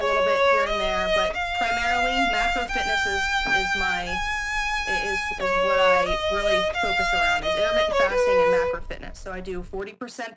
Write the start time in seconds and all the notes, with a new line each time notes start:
0.00 C#5
0.66 D#5
1.34 F5
2.68 G5
4.06 G#5
5.39 C#5
6.06 D#5
6.74 F5
7.42 D#5
7.92 C#5
8.10 B4